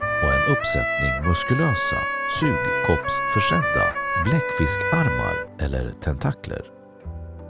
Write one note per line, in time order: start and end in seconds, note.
0.00 0.60 D5
0.60 1.20 E5
1.23 2.41 C#5
2.41 3.02 B4
3.03 3.61 C#5
3.61 3.91 D5
3.94 4.24 C#5
4.25 5.46 B4